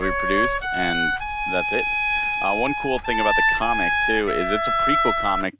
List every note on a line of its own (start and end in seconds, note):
0.00 0.61 C#5
0.61 1.19 F#5
1.19 3.01 G#5
3.03 3.61 A5
3.61 4.21 G#5
4.26 5.44 E5